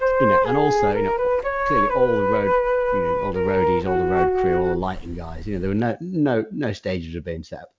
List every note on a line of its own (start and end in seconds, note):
0.00 0.44 C5
0.44 0.92 G#4
0.94 1.17 A#4
1.17 1.41 B4
1.43 1.89 C#5
1.89 3.33 B4
3.34 3.82 A#4
3.84 4.80 F#4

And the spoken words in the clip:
You know, and also you know clearly all the road you know all the roadies, all the road crew, all the lighting guys. You know, there were no no no stages were being set up.